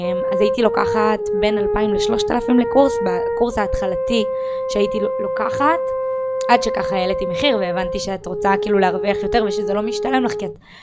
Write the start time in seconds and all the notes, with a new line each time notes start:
0.00 C5
0.57 A#4
1.16 G#4
2.32 A#4
3.50 C5
8.21 G#4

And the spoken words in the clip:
אז הייתי לוקחת בין 2,000 ל-3,000 לקורס, בקורס ההתחלתי שהייתי לוקחת, עד שככה העליתי מחיר והבנתי שאת רוצה כאילו להרוויח יותר ושזה לא משתלם לך, כי את,